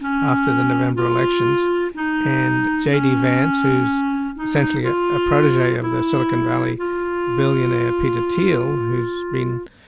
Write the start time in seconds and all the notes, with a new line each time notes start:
0.00 C#4
0.94 F4
1.94 D#4
2.89 C#4
4.35 D#4
4.82 F4
5.79 E4
6.77 F4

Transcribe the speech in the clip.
after the November elections. And J.D. Vance, who's essentially a, a protege of the Silicon Valley billionaire Peter Thiel, who's been